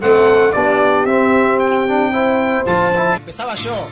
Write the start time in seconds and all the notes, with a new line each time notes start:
0.00 A3 C4 A4 F#5
0.52 B3 D4 G4 D5
1.05 C4 E5
1.59 G5
1.87 D4
2.11 E4 C5
2.65 F3 F4 A5
2.96 E4